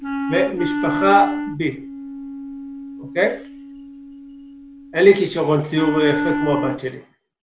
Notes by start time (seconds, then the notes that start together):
0.00 C#4
0.56 D4
1.57 C#4
5.74 D4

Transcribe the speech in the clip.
ומשפחה B, אוקיי? אין לי כישרון ציור יפה כמו הבת שלי.